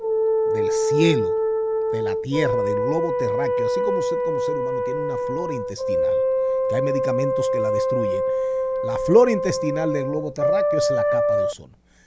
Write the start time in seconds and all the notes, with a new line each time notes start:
0.00 A4
2.31 B4
5.76 C5
10.37 D5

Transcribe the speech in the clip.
del cielo, de la tierra, del globo terráqueo, así como usted como ser humano tiene una flora intestinal, que hay medicamentos que la destruyen. La flora intestinal del globo terráqueo es la capa de ozono.